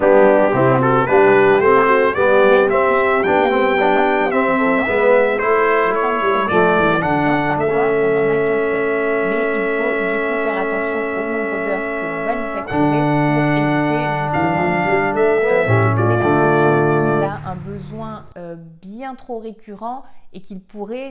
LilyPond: <<
  \new Staff \with { instrumentName = "trumpet" } { \time 4/4 \tempo 4 = 111 g'4. a'8 b'4 c''4 | d''4 e''4 g''2 | e''2 c''4 cis''4 | d''4 fis''4 e''2~ |
e''1~ | e''2.~ e''8 fis''8~ | fis''2~ fis''8 f''4. | e''4. d''2~ d''8 | }
  \new Staff \with { instrumentName = "horn" } { \time 4/4 d'4 e'8 fis'8 g'4. fis'8 | g'1~ | g'8 a'8 b'4 a'2~ | a'1~ |
a'1~ | a'1~ | a'1~ | a'4 g'8 f'2~ f'8 | }
  \new Staff \with { instrumentName = "trombone" } { \time 4/4 b4 c'4 d'4 c'4 | b4 c'4 d'8 c'8 d'4 | c'4 b4 e'2 | a4 d'4~ d'16 cis'4.~ cis'16~ |
cis'1~ | cis'2.~ cis'8 d'8~ | d'1~ | d'8 b8 cis'4 a2 | }
  \new Staff \with { instrumentName = "tuba" } { \time 4/4 g4 c4 g4 a4 | g4 c'4 b2 | c'4 gis4 a4. g8 | f8 e8 d4 a2~ |
a1~ | a2.~ a8 d8~ | d2~ d8 e8 f8 g8 | a4 a,4 d2 | }
>>